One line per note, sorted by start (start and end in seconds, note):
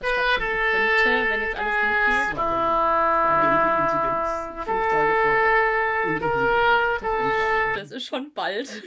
0.02 0.39 B4
0.39 1.56 A4
1.57 2.34 G#4
2.36 4.66 E4
4.66 6.20 A4
6.20 6.98 A#4
7.03 7.78 A4